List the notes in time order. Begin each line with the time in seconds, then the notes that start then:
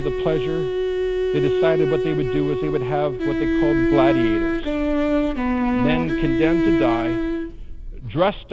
0.00 F#4
3.19 E4
4.64 D4
5.35 B3
6.07 E4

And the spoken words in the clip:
the pleasure, they decided what they would do is they would have what they called gladiators men condemned to die, dressed